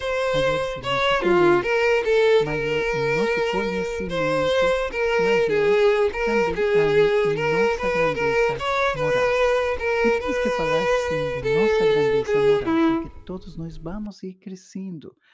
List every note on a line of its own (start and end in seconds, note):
0.00 0.81 C5
0.83 1.22 C#5
1.22 1.62 F4
1.62 2.03 A#4
2.04 2.45 A4
2.45 4.08 A#4
4.09 4.91 C5
4.92 5.49 A#4
5.49 6.10 G#4
6.12 6.53 A#4
6.55 7.36 G#4
7.36 7.77 A#4
7.78 8.14 B4
8.14 8.55 A#4
8.59 8.95 C#5
8.95 9.77 B4
9.79 10.19 A#4
10.20 11.42 B4
11.43 12.24 A4
12.26 12.65 G#4
12.65 13.06 E4